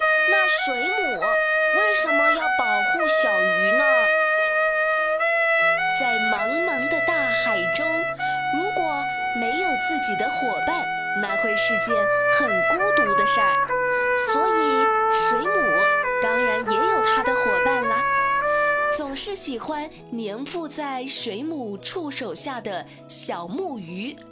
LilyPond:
\new Staff \with { instrumentName = "trumpet" } { \time 4/4 \tempo 4 = 101 dis''4 fis''4 dis''4. e''8 | fis''4 dis''2.~ | dis''8. e''4 fis''4 e''4~ e''16~ | e''4.~ e''16 fis''2~ fis''16~ |
fis''2. e''4 | d''4 e''8 d''8 cis''4 b'4 | a'2 d''4 b'4 | a'4 b'4 cis''4 d''4 | }